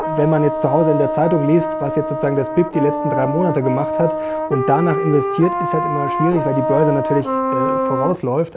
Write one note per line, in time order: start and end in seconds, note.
0.00 2.72 D#4
2.72 3.60 D4
3.60 4.50 D#4
4.50 5.41 G4
5.41 6.32 F4
6.35 7.23 D#4
7.23 8.14 C4